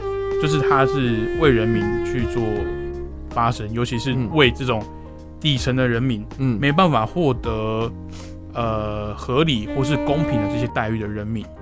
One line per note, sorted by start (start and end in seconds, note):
0.00 1.02 G4
1.03 3.06 F4
3.06 9.66 D#4
9.66 10.67 D4